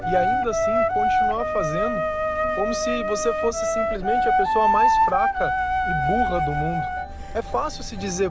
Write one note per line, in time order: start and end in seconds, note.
0.00 0.44 F#5
0.49 0.88 E5
0.88 1.33 F#5
1.36 3.52 D#5
3.52 3.96 E5
4.02 4.44 F#5
4.44 5.10 A5
5.11 5.33 G5
5.33 7.11 F#5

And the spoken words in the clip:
e ainda assim continuar fazendo, como se você fosse simplesmente a pessoa mais fraca e burra do mundo. É fácil se dizer